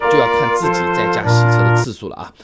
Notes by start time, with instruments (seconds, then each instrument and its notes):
0.00 tuba A#3, trombone F4, saxophone A#4, trumpet D5
0.59 tuba F3, saxophone A4, trumpet C5
1.22 tuba A#2, trombone D4, saxophone F4, trumpet A#4